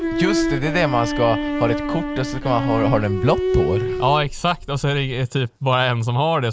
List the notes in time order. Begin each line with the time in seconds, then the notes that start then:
0.00 E4
0.63 D4
2.42 C#4
3.04 F#4